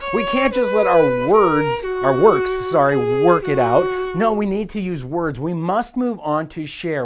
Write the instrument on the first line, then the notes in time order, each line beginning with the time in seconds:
violin
0.00 C#5
0.51 B4
1.33 A#4
1.82 F#4
2.89 G#4
3.42 F#4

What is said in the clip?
We can't just let our words, our works, sorry, work it out. No, we need to use words. We must move on to share.